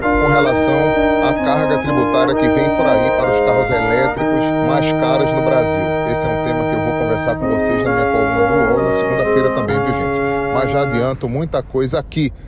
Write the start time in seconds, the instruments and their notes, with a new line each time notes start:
0.00 tuba D4, trombone F4, horn A#4, trumpet F5
0.45 trombone D#4, tuba D#4, trumpet G5
0.93 tuba D4
1.36 tuba C4, horn C5, trumpet G#5
1.84 tuba D4, trombone F4, horn A#4
2.31 tuba D#4, trombone D#4, trumpet G5
2.54 tuba D4
2.76 tuba C4, horn C5
3.01 tuba A#3
3.23 tuba G#3, trumpet F5
3.67 tuba A#3, trombone D4, horn A#4
4.17 tuba D#3, trombone D#4, trumpet G5
7.40 tuba C4, horn G#4, trumpet D#5
7.84 trombone C#4, tuba C#4, trumpet F5
8.31 tuba A#3, horn A#4
8.76 tuba F#3, trumpet D#5
9.21 tuba G#3, trombone C4, horn G#4
9.67 tuba C#3, trombone C#4, trumpet F5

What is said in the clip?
com relação à carga tributária que vem por aí para os carros elétricos mais caros no Brasil. Esse é um tema que eu vou conversar com vocês na minha coluna do UOL na segunda-feira também, viu gente? Mas já adianto muita coisa aqui